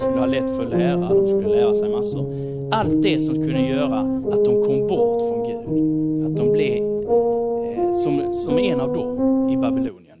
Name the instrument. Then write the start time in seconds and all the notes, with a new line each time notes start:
tuba
0.00 C4
0.72 F3
1.08 G3
1.42 G#3
2.11 C#3
2.82 D#3
3.51 C4
4.25 G#3
4.94 A#3
5.66 D#3
6.34 G#3
7.07 A#3
7.76 F4
8.48 B3
9.17 C4